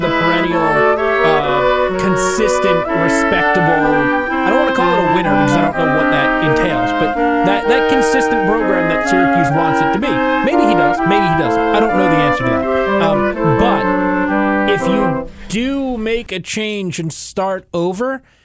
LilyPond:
<<
  \new Staff \with { instrumentName = "flute" } { \time 4/4 \tempo 4 = 126 e''4 cis''8 d''8 e''4 d''4 | cis''4 d''4 e''4 fis''4 | g''2 a''4 g''8 f''8 | dis''2 f''2 |
g''2 dis''4 f''4 | g''4 gis''4 f''4 g''4 | f''2 e''4 d''4 | c''2 b'4 c''4 | }
  \new Staff \with { instrumentName = "oboe" } { \time 4/4 b'4 a'4 cis''4 b'4 | ais'4 b'4 a'2 | g'4 c''2 b'4 | g'2 c''4 ais'4~ |
ais'2 gis'2 | ais'4 c''4 ais'4 g'4 | c''4 d''4. c''4 b'8 | a'2 g'2 | }
  \new Staff \with { instrumentName = "clarinet" } { \time 4/4 e'4. fis'8 g'4 fis'4~ | fis'2 e'4 d'4~ | d'4 e'4 f'8 e'8 d'4 | c'8 d'8 dis'2 d'4 |
dis'2. cis'4 | e'4 dis'4 f'4 e'4~ | e'4 d'4 e'8 g'4 f'8 | e'4 d'2 c'4 | }
  \new Staff \with { instrumentName = "bassoon" } { \time 4/4 gis4 a4. ais8 b4 | fis4 b4 cis'4 d'4 | b4 c'4 f4 g4 | c'4. ais8 gis4 ais4 |
dis2 c'4 cis'4~ | cis'4 c'4 d'4 e'4 | a4 b4 c'4 g4 | a8 g8 fis4 g4 e4 | }
>>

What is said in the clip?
the perennial, uh, consistent, respectable. I don't want to call it a winner because I don't know what that entails, but that, that consistent program that Syracuse wants it to be. Maybe he does, maybe he doesn't. I don't know the answer to that. Um, but if you do make a change and start over,